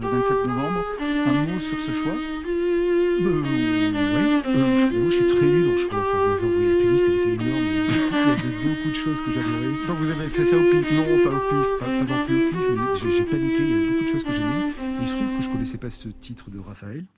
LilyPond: \new Staff \with { instrumentName = "viola" } { \time 4/4 \tempo 4 = 122 g'4 gis'4 d'4 dis'4~ | dis'4 f'2 dis'4 | d'4 c'4 f'2 | g'4 f'2 dis'4~ |
dis'8 d'8 dis'2.~ | dis'4 f'4 dis'8 f'8 g'4 | c'8 d'8 e'8 fis'8 g'8 f'8 e'4~ | e'4 d'4 c'2 | }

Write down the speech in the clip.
le 27 novembre. Un mot sur ce choix? Euh, ouais, euh, mais moi je suis très nul en choix. Quand vous m'avez envoyé la playlist, elle était énorme. Il y avait beaucoup, il y avait beaucoup de choses que j'adorais. Donc vous avez fait ça au pif? Non, pas au pif, pas, pas non plus au pif, mais j'ai paniqué. Il y avait beaucoup de choses que j'aimais. Et il se trouve que je connaissais pas ce titre de Raphaël.